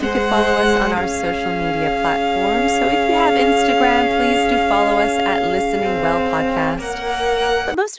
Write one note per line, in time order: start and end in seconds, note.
0.00 0.97 G#3
0.00 6.78 G#4
0.00 1.00 C5
0.00 0.95 F#5
0.95 5.82 C#4
0.95 7.74 C#5
0.95 6.76 F5
5.83 6.78 C4
6.78 7.74 A#3
6.78 7.74 A#4
6.78 7.74 F#5